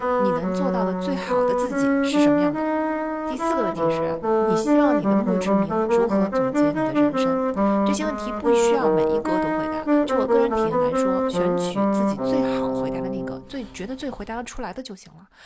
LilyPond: \new Staff \with { instrumentName = "bassoon" } { \time 4/4 \tempo 4 = 143 b4 fis2 b4 | cis'4 d'4 dis'2 | e'4 e4 a4 d'4 | g8 fis8 g8 a8 ais8 g8 c'8 d'8 |
dis'8 d'8 c'4 g4 gis4 | ais4 dis4 dis'4. d'8 | c'8 ais8 a8 b8 c'4 f4 | g4 c2. | }